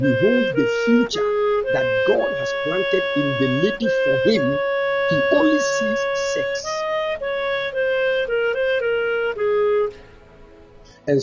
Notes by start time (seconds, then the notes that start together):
0.00 C5
0.53 A#4
1.12 G#4
1.63 C5
2.17 C#5
3.81 C5
4.34 C#5
6.63 D#5
7.20 C#5
7.73 C5
8.28 A#4
8.54 C5
8.80 A#4
9.35 G#4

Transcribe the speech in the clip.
behold the future that God has planted in the lady for him, he only sees sex. And